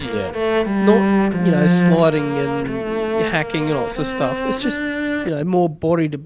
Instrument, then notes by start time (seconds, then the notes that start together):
cello
0.01 A#3
0.34 A3
0.65 G3
1.33 F3
1.99 A#3
2.67 A3
3.31 A#3
3.95 C4
4.61 D4